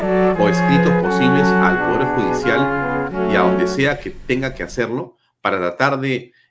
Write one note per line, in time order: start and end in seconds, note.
0.00 0.34 F#3
0.00 0.36 F#4
0.00 0.34 A4
0.00 0.34 D5
0.34 1.03 F3
0.34 1.02 G#4
0.34 1.04 G#4
0.34 0.70 C#5
0.73 1.04 B4
1.02 1.73 F#3
1.02 1.73 C#4
1.02 2.40 F#4
1.02 1.72 A4
1.72 2.41 B2
1.72 2.40 D4
1.72 3.10 G#4
2.40 3.10 C#3
2.40 2.75 C#4
2.40 3.10 F4
2.78 3.11 B3
3.10 3.79 F#3
3.10 3.80 A3
3.10 3.80 C#4
3.10 3.80 F#4